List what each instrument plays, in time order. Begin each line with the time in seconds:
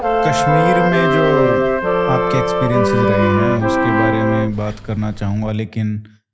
0.00 bassoon A3, clarinet A4, oboe C5, flute F5
0.45 bassoon B3
0.89 bassoon C4, clarinet G4, flute E5
1.35 flute D5
1.59 flute E5
1.81 bassoon F3, clarinet A4, flute D5
2.70 bassoon G3, clarinet G4, oboe B4
3.16 clarinet F4
3.58 bassoon C3, clarinet E4, oboe G4, flute C5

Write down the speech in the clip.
कश्मीर में जो आपके एक्सपीरियंसेस रहे हैं उसके बारे में बात करना चाहूँगा लेकिन